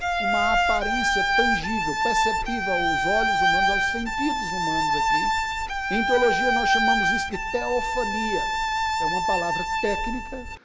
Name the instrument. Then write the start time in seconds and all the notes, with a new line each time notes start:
violin
0.00 F5
0.80 G5
1.62 A5
2.45 G5
4.05 A5
5.68 G5
7.32 A5